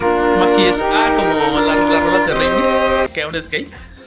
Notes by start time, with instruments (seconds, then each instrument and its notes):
0.00 bassoon A#3, cello D4, saxophone F4, violin A#4
0.74 bassoon D#4, cello D#4, saxophone G4
1.36 saxophone A4
1.51 bassoon D4, cello F4, saxophone A#4
2.29 bassoon C4, cello G4, saxophone C5, violin D#5